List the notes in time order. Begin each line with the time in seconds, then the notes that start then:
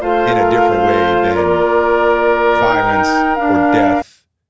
0.00 A3 F4 C5 F5
0.37 A#4
0.71 C5
1.34 A#3 A#4 D5
2.67 D#4 G5
3.35 D4 F5